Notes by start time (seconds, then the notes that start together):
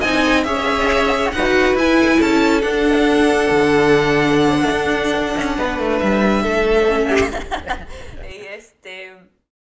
0.00 C4 D#4 D#5 G#5
0.43 C#4 G#4 C#5 E5
1.32 D#4 F#4 B4 F#5
1.74 E4 G#5
2.18 C#4 A4 A5
2.61 D4 F#5
3.50 D3
4.70 D4
5.37 C#4
5.57 B3 B4
5.78 A3
5.99 G3 E5
6.42 A3 A4
6.88 C#4
7.08 G4